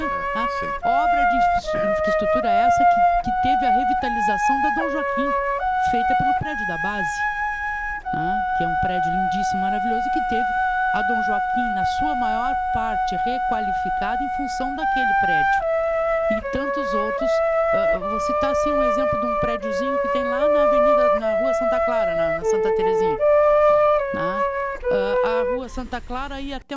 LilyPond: \new Staff \with { instrumentName = "flute" } { \time 4/4 \tempo 4 = 75 cis''4 f''4 dis''4 f''4 | fis''4 gis''4 cis''4 fis''4 | gis''2 fis''2~ | fis''1~ |
fis''2~ fis''8 g''4 e''8~ | e''8 cis''4 e''4 d''4.~ | d''8 cis''4 d''4 e''4. | a'4 d''4 cis''4 b'4 | }